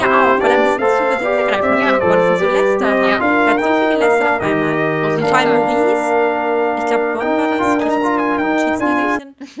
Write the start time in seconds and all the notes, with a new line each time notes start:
0.00 C4 E4 G4 C5
0.40 B3 D4 D5
0.78 A3 A4 C5 F5
1.17 B3 D5
1.23 G4
1.61 C4 E5
1.83 C5
2.00 F3 A4 D5
2.38 G3 G4 B4
2.78 C4 C5 D#5
3.18 D4 F4 A#4 F5
3.57 D#4 G5
3.99 A#3 F5
4.19 D4
4.39 D#3 G4 D#5
5.20 A#3 D4 F5
7.19 D#4 G5
7.58 D4 F4
7.79 D#4 G#5
7.90 A#5
8.03 F4
8.18 G#5
8.37 D#4 G5
8.78 D4 F4 G#5
8.99 G#4